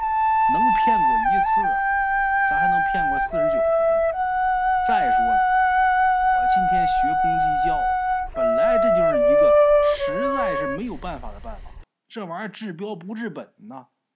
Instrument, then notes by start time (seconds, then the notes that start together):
flute
0.00 A5
1.23 G5
1.43 A5
1.62 G5
3.30 E5
4.12 F#5
8.34 E5
9.12 D5
9.98 C#5